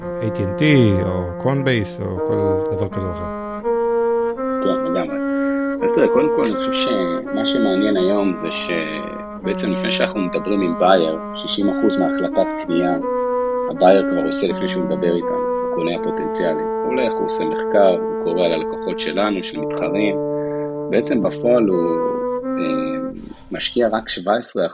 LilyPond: \new Staff \with { instrumentName = "bassoon" } { \time 4/4 \tempo 4 = 83 f2. dis4 | gis4 ais4 c'4 cis'4 | ais4 c'4 cis'4 gis4~ | gis4 fis4 gis2 |
cis'4 dis'8 cis'8 b4 cis'4 | fis4 b4 a2~ | a2. d4~ | d2 b4 c'4 | }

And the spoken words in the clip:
AT&T או Coinbase או כל דבר כזה או אחר. כן, לגמרי. אז תראה, קודם כל אני חושב שמה שמעניין היום זה שבעצם לפני שאנחנו מדברים עם buyer, 60% מהחלטת קנייה, ה buyer כבר עושה לפני שהוא מדבר איתנו, הקונה הפוטנציאלי. הוא הולך, הוא עושה מחקר, הוא קורא על הלקוחות שלנו, של מתחרים, בעצם בפועל הוא אה, משקיע רק 17%